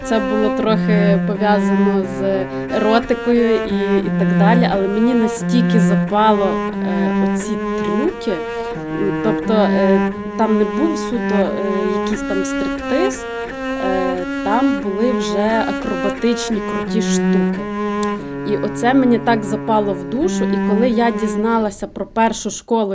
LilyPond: \new Staff \with { instrumentName = "cello" } { \time 4/4 \tempo 4 = 89 c'4 f4 g4 c4 | c'8 ais8 a8 g8 f4 ais4 | f4 gis4 g4 gis4 | ais4 dis4 g4 gis4~ |
gis8 g8 gis4 cis'4 c'8 ais8 | c'4 cis'4 gis4 cis'8 c'8 | ais8 gis8 fis4 gis4 cis4~ | cis2 g4 gis4 | }